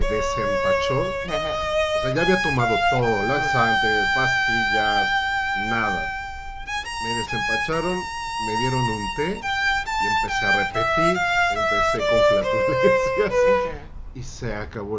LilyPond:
\new Staff \with { instrumentName = "violin" } { \time 4/4 \tempo 4 = 140 cis''2. dis''4~ | dis''4 gis''4 f''4 g''4~ | g''1~ | g''2.~ g''8 gis''8 |
ais''4 gis''4 ais''2~ | ais''2 g''4 a''4 | g''4 e''4 f''4 e''4 | d''4 c''2 b'4 | }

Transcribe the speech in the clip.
desempachó. O sea, ya había tomado todo, laxantes, pastillas, nada. Me desempacharon, me dieron un té y empecé a repetir, empecé con flatulencias y se acabó